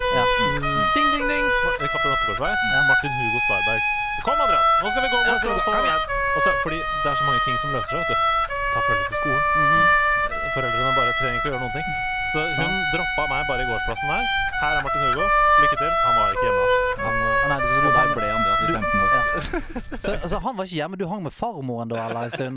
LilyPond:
\new Staff \with { instrumentName = "oboe" } { \time 4/4 \tempo 4 = 99 b'4 dis''4 b'4 e''4 | fis''4 gis''2 e''4 | fis''4 dis''4 cis''4 dis''4~ | dis''4 e''4 cis''4 d''4~ |
d''4 e''2 fis''4~ | fis''2. g''4 | fis''8 e''8 d''4 e''4 b'4 | cis''4 d''4 e''4 d''4 | }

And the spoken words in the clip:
Ja. Mm. Zzz, Mm. ding, ding, ding! Mar eh, Kaptein Oppegårdsvei. Ja. Martin Hugo Starberg. Kom, Andreas! Nå skal vi gå bort og få den. Fordi det er så mange ting som løser seg, vet du. Ta følge til skolen. Mhm. Mm. -hmm. Foreldrene bare trenger ikke å gjøre noen ting. Så hun droppa meg bare i gårdsplassen der. Her er Martin Hugo. Lykke til. Han var ikke hjemme da. Han, Ah, øh, nei, Og der hang, ble Andreas i du- 15 år. ja. så altså, han var ikke hjemme, du hang med farmoren da, eller en stund?